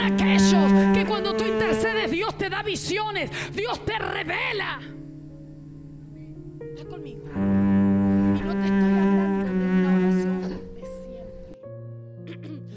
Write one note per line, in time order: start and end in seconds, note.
0.00 1.05 G3
1.06 2.11 A3
2.11 7.35 D3
7.35 8.40 G2
8.40 9.45 G3
9.45 10.51 F#3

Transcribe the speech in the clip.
aquellos que cuando tú intercedes, Dios te da visiones. Dios te revela. Está conmigo. Y no te estoy hablando de una oración de siempre.